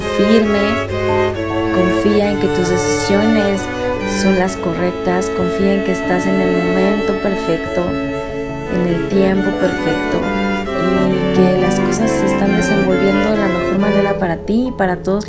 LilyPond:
<<
  \new Staff \with { instrumentName = "violin" } { \time 4/4 \tempo 4 = 135 dis''4 e''4 dis''4 cis''4~ | cis''4 fis''2.~ | fis''4 g''4 e''2~ | e''1~ |
e''1~ | e''4 fis''2 f''4 | e''4 d''2 c''4 | g''4 f''4 e''4 d''4 | }
  \new Staff \with { instrumentName = "violin" } { \time 4/4 c''4 cis''4 c''4 cis''4~ | cis''4 a'2. | b'2 a'2~ | a'1~ |
a'1~ | a'2 b'2 | g'4 a'4 g'8 f'8 e'4 | f'8 g'8 a'8 b'8 c''4 b'4 | }
  \new Staff \with { instrumentName = "viola" } { \time 4/4 gis'2 fis'4 e'4~ | e'4 d'2.~ | d'2 cis'2~ | cis'1~ |
cis'2.~ cis'8 d'8 | e'8 cis'8 d'2. | c'2 b4 c'4~ | c'4. d'8 e'8 f'8 g'4 | }
  \new Staff \with { instrumentName = "cello" } { \time 4/4 gis4 cis'4 gis4 a4~ | a4 d2 d'4 | b4 g4 a2~ | a1~ |
a2.~ a8 b8 | cis'8 a8 d'8 cis'8 b8 a8 g4 | c'4 fis4 g4 a8 g8 | f8 e8 d4 c4 g4 | }
>>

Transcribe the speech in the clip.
firme Confía en que tus decisiones son las correctas, confía en que estás en el momento perfecto, en el tiempo perfecto y que las cosas se están desenvolviendo de la mejor manera para ti y para todos